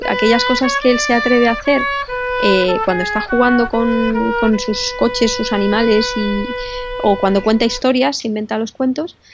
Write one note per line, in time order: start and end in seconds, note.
0.01 0.62 B4
0.62 0.80 C#5
0.80 1.63 D5
1.64 2.05 C#5
2.08 2.67 B4
2.67 2.87 A4
2.87 3.27 G#4
3.27 3.69 F#4
3.72 4.13 B4
4.13 4.51 A#4
4.51 7.80 B4